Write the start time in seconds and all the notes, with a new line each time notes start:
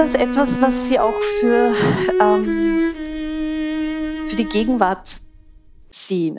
0.00 B3
0.95 G#4
1.94 F#4
2.44 E4
2.93 D#4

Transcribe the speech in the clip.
das etwas, was Sie auch für, ähm, für die Gegenwart sehen?